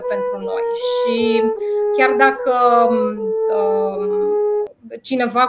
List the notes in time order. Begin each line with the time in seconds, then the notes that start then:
0.00 B4
0.41 A#4
0.79 B4
1.17 A4
1.56 G#4
2.36 B4
3.16 A4
3.92 G#4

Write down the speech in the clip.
pentru noi și chiar dacă uh, cineva